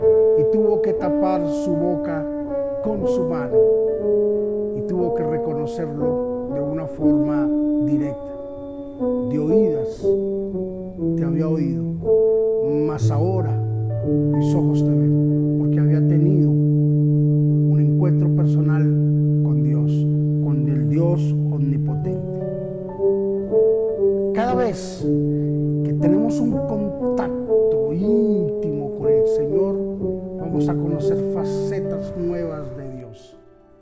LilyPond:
\new Staff \with { instrumentName = "tuba" } { \time 4/4 \tempo 4 = 60 a4 d'4. cis'8 b8 a8 | gis4 ais4 b8 cis'8 d'4 | cis'4 b8 a8 g8 fis8 e4 | a4 a,4 d2~ |
d1~ | d2 fis4 g8 a8 | g8 fis8 d4 d'8 cis'8 b8 a8 | gis4 a8 g8 fis8 d8 g4 | }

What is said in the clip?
y tuvo que tapar su boca con su mano y tuvo que reconocerlo de una forma directa. De oídas te había oído, mas ahora mis ojos te ven, porque había tenido un encuentro personal con Dios, con el Dios omnipotente. Cada vez que tenemos un contacto íntimo con el Señor, vamos a conocer facetas nuevas de Dios.